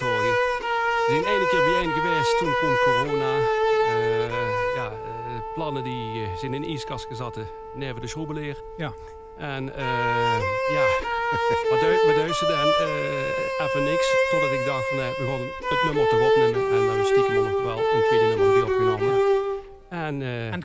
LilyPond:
\new Staff \with { instrumentName = "violin" } { \time 4/4 \tempo 4 = 98 b'4 ais'4 b'4 ais'4 | b'4 a'2 b'4 | a'1~ | a'1 |
ais'4 c''4 ais'4 a'4 | d''4 c''2.~ | c''4. b'8 a'4 g'4~ | g'4 a'4 g'8 fis'8 g'4 | }